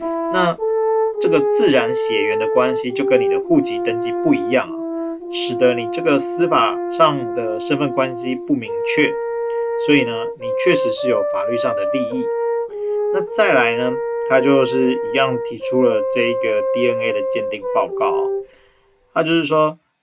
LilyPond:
\new Staff \with { instrumentName = "horn" } { \time 4/4 \tempo 4 = 104 e'4 a'4 gis'4 a'4~ | a'4 g'4 f'2 | e'4 f'2.~ | f'2. ais'4~ |
ais'2 c''4 d''4~ | d''4 ais'4 gis'4 ais'4~ | ais'2. c''4~ | c''2~ c''8 b'8 g'4 | }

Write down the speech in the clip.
那这个自然血缘的关系就跟你的户籍登记不一样啊，使得你这个司法上的身份关系不明确，所以呢，你确实是有法律上的利益。那再来呢，他就是一样提出了这一个 DNA 的鉴定报告，他就是说，